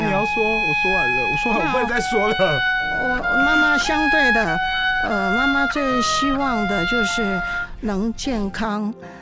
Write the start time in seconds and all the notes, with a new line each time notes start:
0.00 G#5
1.93 F#5
3.22 F5
3.84 G#5
4.46 F#5
5.09 F5
5.74 D#5
6.39 F5